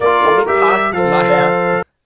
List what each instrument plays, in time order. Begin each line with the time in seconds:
0.00 tuba A#3, trombone F4, horn A#4, trumpet D5
0.23 tuba A3
0.46 tuba G3, trombone G4, trumpet E5
0.92 tuba F3, trombone A4, horn C5, trumpet F5